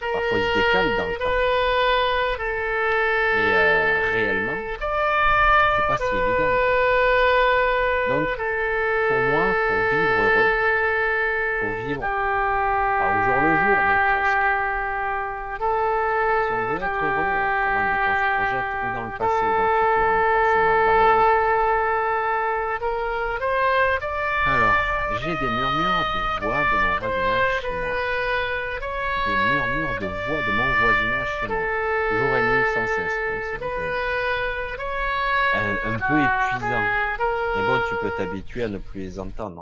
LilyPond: \new Staff \with { instrumentName = "oboe" } { \time 4/4 \tempo 4 = 50 ais'4 b'4 a'2 | d''4 b'2 a'4~ | a'2 g'2~ | g'4 a'4 g'2 |
a'2. ais'8 c''8 | d''4 dis''4 d''8 c''8 b'4 | cis''4 d''4~ d''16 a'4.~ a'16 | b'4 cis''4 fis'8 gis'8 ais'4 | }